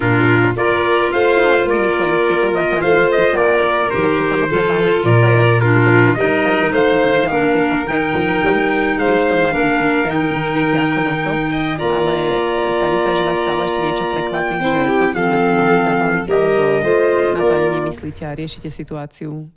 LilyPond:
<<
  \new Staff \with { instrumentName = "trumpet" } { \time 4/4 \tempo 4 = 107 ais'4 d''4 f''4 d''4~ | d''8 dis''8 f''8 dis''8 d''4 c''4~ | c''4 d''4 ais'4 dis''4 | f''2 g''2 |
f''2 g''2~ | g''4 ais''2.~ | ais''4. g''4. f''4~ | f''4 dis''2 d''4 | }
  \new Staff \with { instrumentName = "violin" } { \time 4/4 f'4 ais'4 c''4 ais'4~ | ais'4 c''4 ais'2 | a'4 ais'4 f'4 ais'4 | c''4 ais'2. |
c''4 ais'2.~ | ais'8 dis''8 d''2.~ | d''2 c''8 g'8 a'4~ | a'4 ais'4 c''4 ais'4 | }
  \new Staff \with { instrumentName = "clarinet" } { \time 4/4 d'4 f'2.~ | f'2. g'4 | f'2 d'4 dis'4~ | dis'4 d'4 dis'2~ |
dis'4 d'4 dis'2~ | dis'4 f'2.~ | f'2 e'4 c'4~ | c'4 g'4 f'2 | }
  \new Staff \with { instrumentName = "tuba" } { \time 4/4 ais,4 ais4 a4 ais4~ | ais4 a4 ais4 dis4 | f4 ais,2 g4 | a4 ais4 dis8 f8 g4 |
gis4 ais4 dis2~ | dis4 ais2.~ | ais2 c'4 f4~ | f4 g4 a4 ais4 | }
>>